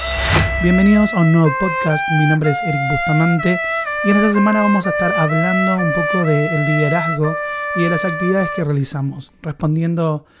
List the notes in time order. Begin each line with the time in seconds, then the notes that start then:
0.00 E5
1.45 C5
1.90 G5
2.43 F5
3.38 E5
3.85 D5
4.34 C5
4.83 D5
5.28 E5
5.77 D5
6.24 E5
7.23 D5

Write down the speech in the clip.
Bienvenidos a un nuevo podcast, mi nombre es Eric Bustamante y en esta semana vamos a estar hablando un poco del liderazgo y de las actividades que realizamos, respondiendo